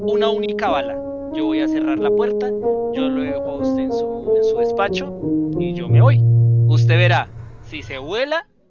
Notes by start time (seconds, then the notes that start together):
0.00 G#3
0.66 C#4
1.31 D#4
1.96 G#3
2.62 A#3
2.95 C4
3.25 C#4
3.58 C4
3.89 A#3
4.25 A3
4.55 A#3
4.88 F#3
5.22 D#3
5.55 F3
5.88 A#2